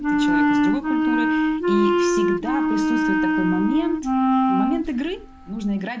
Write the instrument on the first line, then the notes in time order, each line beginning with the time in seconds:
clarinet
0.00 D4
0.80 D#4
1.59 F4
2.41 D#4
4.01 C4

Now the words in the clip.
ты человек из другой культуры, и всегда присутствует такой момент, момент игры, нужно играть